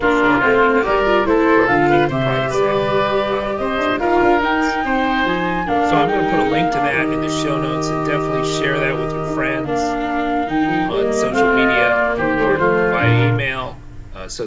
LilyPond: <<
  \new Staff \with { instrumentName = "flute" } { \time 4/4 \tempo 4 = 143 ais'4 c''4 d''4 c''4 | f''4 e''4 d''2~ | d''8 dis''4 f''4 g''4.~ | g''8 gis''4 f''4 g''4 f''8~ |
f''8 dis''2.~ dis''8~ | dis''2. f''4~ | f''4 g''4 dis''4 f''8 dis''8 | d''4 c''2 ais'4 | }
  \new Staff \with { instrumentName = "oboe" } { \time 4/4 f'2 ais'4 a'4~ | a'8 b'8 c''4 b'2~ | b'8 c''4 ais'2 c''8~ | c''4. ais'2~ ais'8~ |
ais'1~ | ais'1~ | ais'2. f'4~ | f'4 g'4 f'2 | }
  \new Staff \with { instrumentName = "viola" } { \time 4/4 d'4 c'4 g'8 f'8 e'4 | f'4 g'2.~ | g'4. f'4 dis'4.~ | dis'4. d'4 dis'4. |
d'8 g'2.~ g'8~ | g'2. d'4~ | d'4 dis'4 ais4 c'4 | ais4. a16 g16 a4 d'4 | }
  \new Staff \with { instrumentName = "tuba" } { \time 4/4 ais4 a4 g4 a4 | d4 c4 g2~ | g8 c'8 d'8 dis'8 d'8 dis'4 c'8~ | c'8 f4 ais8 gis8 g8 gis8 ais8~ |
ais8 dis2.~ dis8~ | dis2 dis'4 ais4~ | ais4 dis8 f8 g4 a4 | ais4 dis4 f4 ais,4 | }
>>